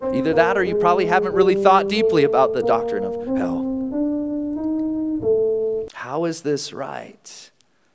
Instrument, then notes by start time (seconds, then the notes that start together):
tuba
0.01 C4
0.31 A#3
0.65 G#3
1.32 G3
1.94 A3
2.61 A#3
3.26 C4
3.91 D4
4.55 D#4
5.21 A3